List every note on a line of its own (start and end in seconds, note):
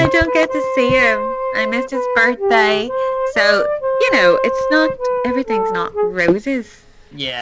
0.00 0.24 C5
0.24 0.47 B4
0.47 1.89 C5
1.91 2.36 B4
2.36 2.83 G4
2.86 3.33 C5
3.33 3.80 D5
3.80 4.97 C5
4.97 5.44 B4
5.44 5.91 A4
5.92 6.15 G#4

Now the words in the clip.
I don't get to see him. I missed his birthday. So, you know, it's not, everything's not roses. Yeah.